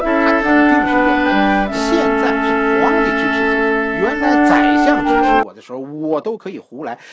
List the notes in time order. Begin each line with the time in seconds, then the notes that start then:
0.00 C#4 E4 A4 E5
0.41 D4 F#5
0.85 B3 B4
1.24 G5
1.31 G3
1.66 A3 C#4 A4 E5
4.17 D4 F#5
5.03 A#3 A#4 G5
5.21 A3 C5